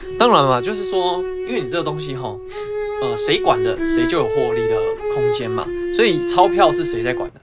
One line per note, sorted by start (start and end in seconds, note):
0.02 2.52 F#4
2.52 3.34 G#4
3.34 3.75 F#4
3.77 4.14 E4
4.14 4.97 A4
4.98 5.40 G#4
5.42 5.62 F#4
5.64 7.29 F4